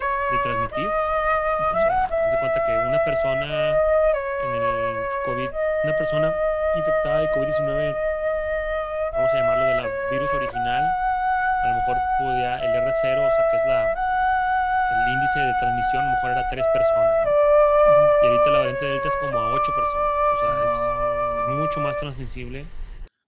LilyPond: \new Staff \with { instrumentName = "flute" } { \time 4/4 \tempo 4 = 87 cis''4 dis''4. e''16 fis''16 e''4~ | e''4 dis''4 cis''2 | dis''1~ | dis''4~ dis''16 e''4 cis''4 fis''8.~ |
fis''2~ fis''16 e''4.~ e''16~ | e''16 fis''2.~ fis''8. | e''4 d''2 cis''4 | d''1 | }